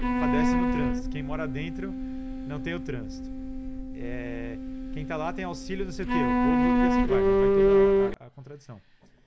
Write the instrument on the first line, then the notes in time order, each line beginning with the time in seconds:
viola
0.00 B3
0.99 C4
6.08 B3
7.08 G3